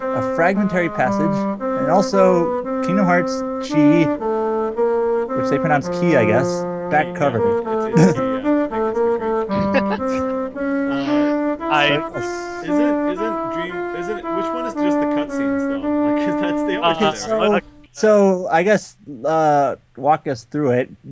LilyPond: \new Staff \with { instrumentName = "bassoon" } { \time 4/4 \tempo 4 = 114 c'4 gis4 g4 c'4 | b4 c'2 d'4 | a4 ais4 c'4 f4~ | f2 ais8 a8 ais8 c'8 |
d'8 a8 ais8 a8 g4 c'4 | cis'4 d'4 e'4 f'4 | d'4 e'4 f'4 e'4 | d'4 cis'4 d'2 | }